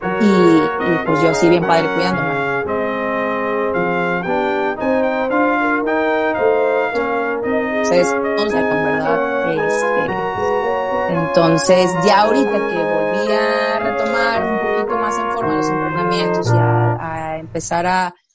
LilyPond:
<<
  \new Staff \with { instrumentName = "trumpet" } { \time 4/4 \tempo 4 = 113 cis''4. dis''8 f''4 fis''4 | f''4 dis''2 f''4 | g''4 gis''8 g''8 f''4 g''4 | f''2 dis''4 f''8 dis''8 |
gis''4 fis''4 gis''4 ais''4~ | ais''4 gis''4 ais''4 gis''4~ | gis''4 dis''4 f''4 dis''4 | cis''4 c''2 ais'4 | }
  \new Staff \with { instrumentName = "horn" } { \time 4/4 ais'2 gis'4 ais'4 | gis'1 | g'4 c''4. ais'4. | c''4 ais'4. gis'4.~ |
gis'4 cis''4 b'4 ais'8 b'8 | cis''2. c''8 ais'8 | c''2 cis''8 c''8 ais'4~ | ais'2 a'4 f'4 | }
  \new Staff \with { instrumentName = "trombone" } { \time 4/4 fis'2 f'8 dis'8 cis'4~ | cis'4 c'2. | d'4 dis'4 f'4 dis'4~ | dis'4 cis'4 dis'4 cis'4 |
dis'4 cis'4 dis'8 f'8 fis'4~ | fis'4 f'4 fis'8 f'8 dis'8 cis'8 | dis'4 gis'2 fis'4 | f'4 fis'4 f'8 dis'8 d'4 | }
  \new Staff \with { instrumentName = "tuba" } { \time 4/4 fis8 gis8 ais8 c'8 cis'4 fis4 | cis4 gis2 f4 | b4 c'4 d'4 dis'4 | a4 ais4 c'4 cis'4 |
c'4 ais4 gis4 fis8 gis8 | ais8 b8 cis'4 fis4 gis4~ | gis2 cis'4 fis8 gis8 | ais4 dis4 f4 ais,4 | }
>>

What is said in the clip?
y, y pues yo así bien padre cuidándome. Entonces, verdad, este, entonces, ya ahorita que volví a retomar un poquito más en forma los entrenamientos y a, empezar a,